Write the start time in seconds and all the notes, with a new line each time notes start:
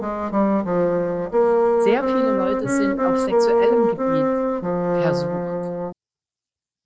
0.00 G#3
0.31 G3
0.64 F3
1.31 A#3
2.00 C4
2.63 C#4
2.96 C4
3.29 A#3
3.97 C4
4.61 F3